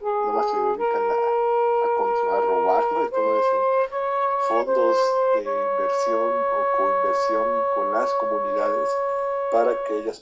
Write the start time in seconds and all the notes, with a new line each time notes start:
0.00 G#4
0.77 A#4
3.11 C5
3.89 C#5
4.65 C5
5.42 C#5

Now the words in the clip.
nomás se dedican a, a, a robar. Y todo eso, fondos de inversión o coinversión con las comunidades para que ellas